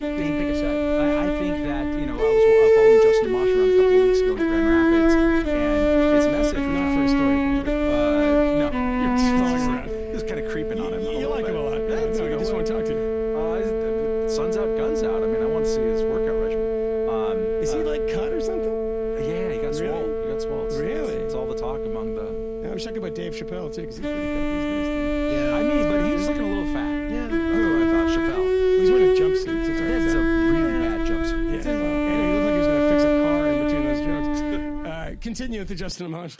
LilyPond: \new Staff \with { instrumentName = "viola" } { \time 4/4 \tempo 4 = 55 d'2 a'4 fis'4 | e'4 d'4 cis'4 d'4 | b4 a2.~ | a1~ |
a1~ | a2 d'2~ | d'4 e'4 fis'4 e'4~ | e'4 d'2. | }